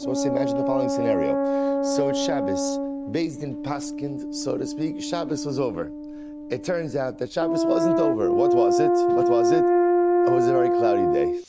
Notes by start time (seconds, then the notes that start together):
0.00 C#4
3.27 D4
7.36 E4
8.18 F4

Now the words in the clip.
So let's imagine the following scenario. So it's Shabbos, based in Paskind, so to speak, Shabbos was over. It turns out that Shabbos wasn't over. What was it? What was it? Oh, it was a very cloudy day.